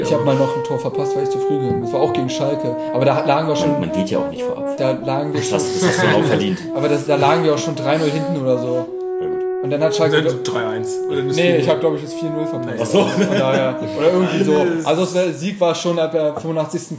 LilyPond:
\new Staff \with { instrumentName = "horn" } { \time 4/4 \tempo 4 = 132 ais'2 g'2 | f'4 dis'2~ dis'8 d'8~ | d'8 dis'8 cis'8 b8 cis'8 dis'8 e'8 fis'8~ | fis'2~ fis'8 e'4 fis'8~ |
fis'8 e'8 dis'8 cis'4 dis'8 e'8 fis'8~ | fis'4. gis'4 fis'4.~ | fis'2~ fis'8 e'4. | dis'1 | }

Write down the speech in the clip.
Ich habe mal noch ein Tor verpasst, weil ich zu früh gegangen bin. Das war auch gegen Schalke. Aber da lagen wir schon, Man geht ja auch nicht vorab. da lagen wir Das schon, hast, das hast du auch verdient. aber das, da lagen wir auch schon 3-0 hinten oder so. Na gut. Und dann hat Schalke, dann 3-1. Oder eine nee, 4-0. ich habe glaube ich das 4-0 verpasst. Ach so. Von daher, oder irgendwie so. Also der Sieg war schon ab der 85.